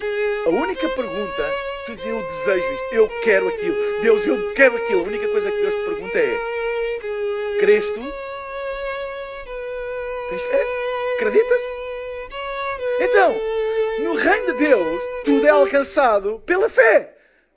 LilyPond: \new Staff \with { instrumentName = "violin" } { \time 4/4 \tempo 4 = 122 gis'4 ais'8 c''8 cis''2 | c''2~ c''16 ais'4 gis'8.~ | gis'4~ gis'16 ais'4 gis'4.~ gis'16~ | gis'16 ais'2 gis'4.~ gis'16~ |
gis'16 cis''2. b'8.~ | b'1~ | b'4 cis''4 b'4 a'4~ | a'4 b'2 a'8 g'8 | }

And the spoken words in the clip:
A única pergunta Tu dizes, eu desejo isto, eu quero aquilo. Deus, eu quero aquilo. A única coisa que Deus te pergunta é: crês tu? Tens fé? Acreditas? Então, no reino de Deus, tudo é alcançado pela fé.